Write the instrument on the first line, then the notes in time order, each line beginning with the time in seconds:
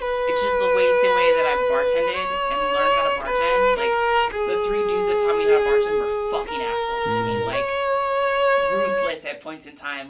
violin
0.00 B4
2.13 C#5
3.26 B4
3.76 A#4
4.31 G#4
6.46 A#4
7.51 C#5